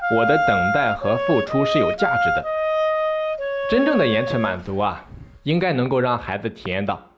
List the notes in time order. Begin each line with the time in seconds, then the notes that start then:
0.00 F5
1.00 C#5
1.48 D#5
1.97 F5
2.42 D#5
3.38 C#5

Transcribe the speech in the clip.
我的等待和付出是有价值的。真正的延迟满足啊，应该能够让孩子体验到